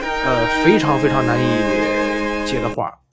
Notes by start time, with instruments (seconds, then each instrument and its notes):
0.00 viola D#4, cello D#4, violin A#4 G5
0.80 cello G#3, violin C5 G#5